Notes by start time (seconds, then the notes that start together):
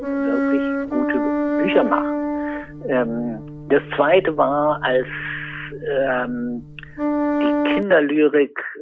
0.00 C#4
0.89 D4
2.62 D3
6.96 D4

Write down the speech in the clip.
wirklich gute Bücher machen. Ähm, das zweite war, als ähm, die Kinderlyrik